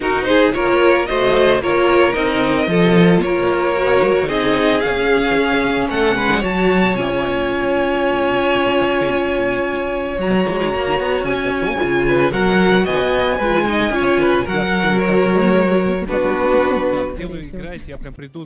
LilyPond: <<
  \new Staff \with { instrumentName = "violin" } { \time 4/4 \tempo 4 = 112 ais'8 c''8 cis''4 dis''4 cis''4 | dis''2 cis''2 | dis''4 f''2 fis''4 | a''4 gis''2.~ |
gis''2. ais''4~ | ais''4 gis''2 fis''4 | gis''2. fis''4 | cis''2 b'2 | }
  \new Staff \with { instrumentName = "violin" } { \time 4/4 fis'8 gis'8 ais'4 c''4 ais'4~ | ais'4 a'4 ais'2 | gis'2. a'8 b'8 | cis''1~ |
cis''1~ | cis''2~ cis''8 b'8 ais'4 | dis''4 b'8 dis''8 cis''8 b'8 ais'4~ | ais'2 fis'2 | }
  \new Staff \with { instrumentName = "viola" } { \time 4/4 dis'4 f'4 fis'4 f'4 | dis'4 f'2 fis'4 | dis'4 cis'2. | fis'4 f'2.~ |
f'2. fis'4~ | fis'2 f'4 fis'4~ | fis'4 f'8 dis'8 f'4 fis'4~ | fis'2 d'2 | }
  \new Staff \with { instrumentName = "cello" } { \time 4/4 dis'4 ais4 a4 ais4 | c'4 f4 ais2 | c'4 cis'2 a8 gis8 | fis4 cis'2.~ |
cis'2. fis8 gis8 | ais8 b8 cis'4 cis4 fis4 | b4 gis4 cis'4 fis4~ | fis2 b2 | }
>>